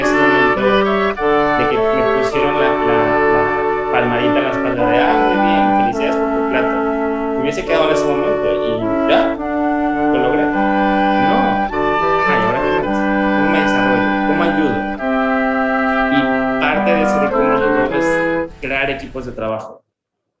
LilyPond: <<
  \new Staff \with { instrumentName = "flute" } { \time 4/4 \tempo 4 = 104 d''4. e''8 fis''4 e''4 | d''1~ | d''16 fis''4 g''4 e''4.~ e''16~ | e''4~ e''16 d''2 e''8.~ |
e''16 fis''2 g''4.~ g''16~ | g''16 a''2 g''4.~ g''16~ | g''2 e''2~ | e''4 d''4 c''4 b'4 | }
  \new Staff \with { instrumentName = "oboe" } { \time 4/4 a'4 b'8 cis''8 d''4 cis''4 | a'1~ | a'16 b'2 a'4.~ a'16~ | a'1~ |
a'2~ a'16 b'4.~ b'16~ | b'16 d''4. c''8 b'4.~ b'16~ | b'2 g'2~ | g'4. f'8 e'8 fis'8 gis'4 | }
  \new Staff \with { instrumentName = "clarinet" } { \time 4/4 fis'4 g'4 a'4. g'8 | fis'1~ | fis'16 d'2 cis'4.~ cis'16~ | cis'4~ cis'16 fis'2 e'8.~ |
e'16 d'2.~ d'8.~ | d'16 fis'8 g'8 a'8 fis'8 d'4.~ d'16~ | d'2 c'2~ | c'4 b4 c'8 d'8 e'4 | }
  \new Staff \with { instrumentName = "bassoon" } { \time 4/4 d'4 g4 d4 a4 | d2.~ d16 d'8 cis'16~ | cis'16 b8 a8 g4 a4.~ a16~ | a4~ a16 d2 cis'8.~ |
cis'16 d'4 d4 g4.~ g16~ | g16 d8 e8 fis8 d8 g4.~ g16~ | g2 c'2 | c4 g4 a4 e4 | }
>>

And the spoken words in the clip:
ese momento de que me pusieron la, la, palmadita en la espalda de, ah, muy bien, felicidades por tu plato. Me hubiese quedado en ese momento y ya, lo logré. No, ay, ¿ahora qué más? ¿Cómo me desarrollo? ¿Cómo ayudo? Y parte de eso de cómo ayudo es crear equipos de trabajo,